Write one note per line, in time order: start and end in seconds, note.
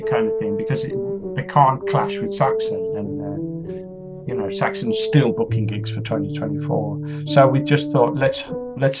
0.01 0.89 A3
0.89 1.19 G3
1.21 1.80 F#3
1.80 2.41 G3
2.42 3.02 A3
3.04 3.33 D3
3.33 3.64 E3
3.65 4.26 F#3
4.28 4.83 G3
4.83 5.44 A3
5.48 6.09 A2
6.09 7.26 D3
7.26 8.17 D4
8.17 8.47 C#4
8.48 8.78 B3